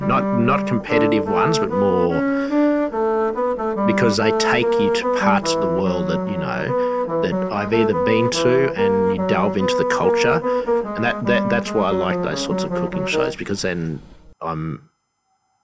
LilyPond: \new Staff \with { instrumentName = "bassoon" } { \time 4/4 \tempo 4 = 144 g2 d4 a4 | b4 cis'4 d'4 a4 | b8 a8 g4 a4 ais4 | b8 g8 e4 fis2 |
b4 e8 fis8 gis8 a8 b4 | e4 ais4 fis4 b4 | ais4 b8 ais8 gis4 g4 | gis8 fis8 f8 cis8 fis8 f8 fis8 dis8 | }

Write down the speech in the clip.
Not not competitive ones, but more because they take you to parts of the world that you know that I've either been to, and you delve into the culture, and that, that that's why I like those sorts of cooking shows because then I'm,